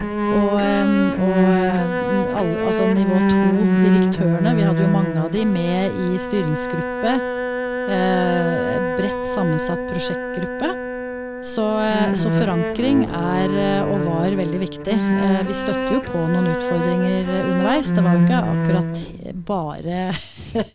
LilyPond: \new Staff \with { instrumentName = "cello" } { \time 4/4 \tempo 4 = 101 gis4 cis'4 fis4 b4 | a4 g4 fis4 e4~ | e4 b2.~ | b1~ |
b1 | g8 e8 a8 a,8 d2~ | d4 g4 c'4 b4~ | b4 c'4 f4 e4 | }